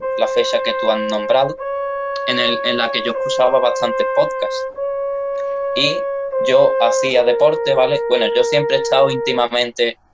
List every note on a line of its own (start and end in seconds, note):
0.00 1.58 C5
1.58 3.14 C#5
3.14 4.72 C5
4.74 6.31 C#5
6.31 7.10 C5
7.13 9.50 A#4